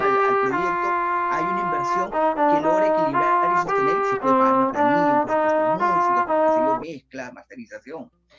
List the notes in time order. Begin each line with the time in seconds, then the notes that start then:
0.00 G4
0.51 F4
2.12 D#4
2.36 D4
2.62 D#4
3.13 F4
3.68 G4
4.21 C4
4.74 D4
5.28 D#4
5.79 F4
6.27 D#4